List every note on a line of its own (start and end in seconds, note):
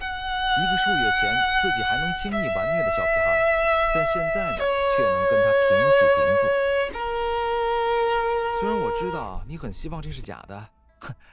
0.00 2.31 F#5
2.32 4.59 E5
4.59 6.90 C#5
6.93 9.24 A#4